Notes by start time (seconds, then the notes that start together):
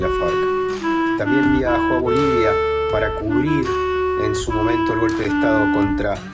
0.00 F#4
0.80 E4
1.22 D4
1.63 E4
2.03 A4
3.26 D4
3.44 E4
3.63 F#4
4.46 E4
5.24 D4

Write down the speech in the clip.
la FARC. También viajó a Bolivia para cubrir en su momento el golpe de Estado contra